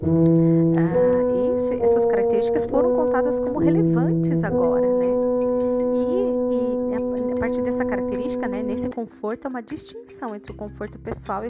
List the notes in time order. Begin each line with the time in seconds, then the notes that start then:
0.02 E3
0.90 B3
1.79 A#3
2.71 B3
3.56 E3
4.49 B3